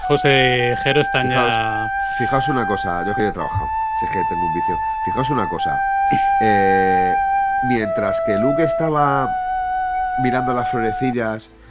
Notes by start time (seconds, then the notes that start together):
0.00 F#5
0.57 G5
3.37 A5
5.56 G5
7.79 E5
8.92 F#5